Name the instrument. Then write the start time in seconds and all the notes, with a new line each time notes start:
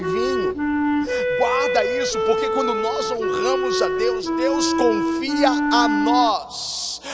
clarinet
0.00 F#4
0.54 D4
1.06 B4
2.11 A4
3.19 F#4
4.22 E4
5.25 D4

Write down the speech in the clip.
vinho. Guarda isso, porque quando nós honramos a Deus, Deus confia a nós.